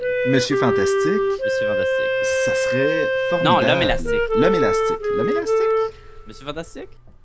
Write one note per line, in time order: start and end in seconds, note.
0.00 0.48 B4
0.49 1.38 G4
1.38 4.00 C5
4.04 4.28 A#4
4.28 4.99 A4
4.99 5.43 G#4
5.43 5.90 A4